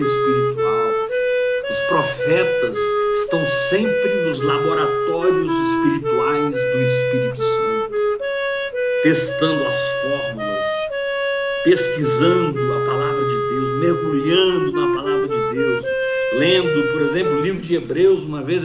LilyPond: \new Staff \with { instrumentName = "clarinet" } { \time 4/4 \tempo 4 = 110 gis'4 a'4 b'4 cis''4 | b'4 gis'4 cis''4 b'4 | gis'4. fis'8 e'4 a'4 | b'4. a'4 gis'8 cis''4 |
b'4 cis''2 dis''4 | cis''4. b'8 a'4 gis'4~ | gis'2~ gis'8 fis'8 f'8 g'8 | a'8 ais'8 c''4. ais'4 a'8 | }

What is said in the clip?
espiritual. Os profetas estão sempre nos laboratórios espirituais do Espírito Santo, testando as fórmulas, pesquisando a palavra de Deus, mergulhando na palavra de Deus, lendo, por exemplo, o livro de Hebreus, uma vez